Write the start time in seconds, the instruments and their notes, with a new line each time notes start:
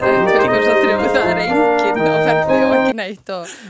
0.00 tuba C4, trombone D#4, horn G4, trumpet C5
0.24 tuba A#3, trumpet D5
0.39 trumpet C5
0.47 tuba G#3, horn C5, trumpet D#5
0.71 tuba G3
0.98 tuba G#3, trumpet F5
1.24 tuba F3
1.48 tuba A#3, trombone D4, horn A#4
1.95 tuba D#3, trombone D#4, trumpet G5
2.44 tuba C4, horn C5, trumpet G#5
2.72 trumpet G5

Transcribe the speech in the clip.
er 2003 og það er engin á ferli og ekki neitt og,